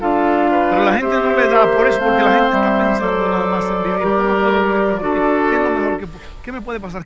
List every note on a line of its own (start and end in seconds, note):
0.00 0.99 D4
0.00 1.00 F4
0.00 0.50 A4
0.00 1.00 F5
0.51 1.00 B4
0.99 1.49 C4
0.99 1.99 G4
0.99 3.99 C5
0.99 1.99 E5
1.50 1.99 A#3
1.99 2.49 A3
1.99 2.99 C4
1.99 2.49 F5
2.51 3.01 G3
2.51 2.99 E5
2.99 4.01 F#3
2.99 3.99 A4
2.99 5.99 D5
3.99 5.01 G3
3.99 4.99 G4
3.99 4.99 A#4
4.99 6.01 D4
4.99 5.99 F#4
4.99 6.02 A4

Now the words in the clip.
Pero la gente no le da por eso, porque la gente está pensando nada más en vivir. ¿Cómo puedo vivir mejor? ¿Qué, es lo mejor que qué me puede pasar?